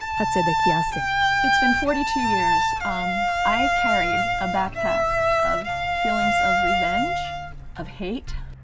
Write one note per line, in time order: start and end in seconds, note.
0.00 0.92 A5
0.92 1.85 G5
1.88 2.80 A5
2.80 4.67 F5
4.74 5.64 E5
5.64 7.51 F5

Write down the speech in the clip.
הצדק יעשה. It's been 42 years. Um, I carried a backpack of feelings of revenge, of hate,